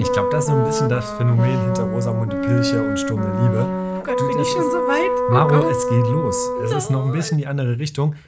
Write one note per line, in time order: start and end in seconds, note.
0.00 0.44 B3
0.44 0.89 A3
0.91 1.36 G#3
1.36 2.25 F#3
2.25 3.14 C#4
3.15 4.04 F#3
4.06 6.74 B3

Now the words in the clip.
Ich glaube, das ist so ein bisschen das Phänomen hinter Rosamunde Pilcher und Sturm der Liebe. oh Gott, Du, bin ich schon so weit? Oh Maro, Gott. es geht los. Es ist noch ein bisschen die andere Richtung.